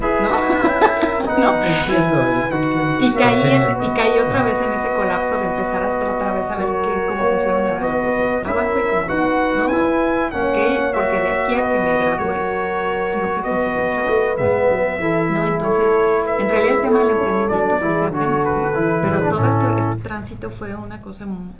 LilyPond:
<<
  \new Staff \with { instrumentName = "trumpet" } { \time 4/4 \tempo 4 = 96 e''2 fis''4 gis''4 | fis''4 e''4 dis''2~ | dis''2~ dis''8 cis''4.~ | cis''8 dis''4 e''4 fis''4 gis''8~ |
gis''8 fis''4 e''4 dis''4 cis''8~ | cis''4. dis''4. e''4~ | e''4 cis''4 e''4 cis''4 | d''4 cis''8 b'4. a'4 | }
  \new Staff \with { instrumentName = "horn" } { \time 4/4 b'4. ais'8 b'2~ | b'4 cis''4 b'2~ | b'2~ b'8 ais'4 cis''8~ | cis''8 b'4 ais'4 b'4.~ |
b'8 cis''2 b'4 ais'8~ | ais'4. b'2~ b'8 | a'8 gis'8 a'4 b'4 a'4~ | a'8 gis'8 a'4. gis'8 e'4 | }
  \new Staff \with { instrumentName = "trombone" } { \time 4/4 gis'8 fis'8 e'4 dis'4 e'4 | fis'1~ | fis'1~ | fis'4. e'4 fis'4 e'8~ |
e'8 cis'4 fis'2~ fis'8~ | fis'2. b4 | e'1 | d'8 e'8 fis'4 e'8. d'16 cis'4 | }
  \new Staff \with { instrumentName = "tuba" } { \time 4/4 e'8 dis'8 cis'4 b4 e'4 | dis'4 ais4 b2~ | b2~ b8 fis4 ais8~ | ais8 b4 cis'4 dis'4 e'8~ |
e'8 ais2 b4 fis8~ | fis4. b4 a8 gis8 fis8 | e4 a4. gis8 a8 cis'8 | fis8 e8 d4 e4 a,4 | }
>>